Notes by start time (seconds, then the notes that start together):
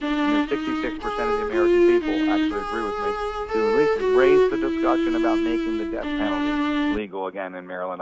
0.01 D4
0.47 D#4
1.01 G#4
1.52 F4
2.01 D#4
2.50 G#4
3.49 A4
3.99 F#4
4.49 E4
6.03 D4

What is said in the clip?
you know, 66% of the American people actually agree with me to at least raise the discussion about making the death penalty legal again in Maryland.